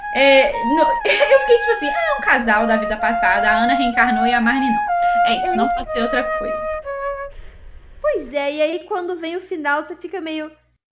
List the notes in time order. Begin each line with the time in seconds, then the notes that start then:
0.00 G#5
0.52 A#5
0.99 G#5
2.44 D#5
2.98 F5
3.91 F#5
4.42 G#5
4.87 F5
5.34 F#5
5.55 F5
5.85 D#5
6.83 C#5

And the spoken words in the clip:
É, no- eu fiquei tipo assim, ah, é um casal da vida passada, a Ana reencarnou e a Marnie não. É isso, não pode ser outra coisa. Pois é, e aí quando vem o final, você fica meio.